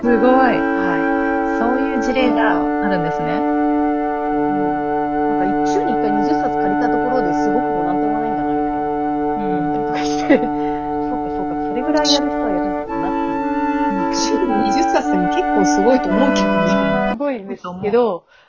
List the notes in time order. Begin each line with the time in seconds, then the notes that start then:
0.00 C#4 E4 A4 G5
2.15 D4 F#5
4.31 D3
11.79 D4
12.86 C#4 E4 A5
13.39 D4
13.94 E4
14.47 G5
15.01 D4 F#5
16.06 G3 B4 E5
16.64 C#4
16.91 B3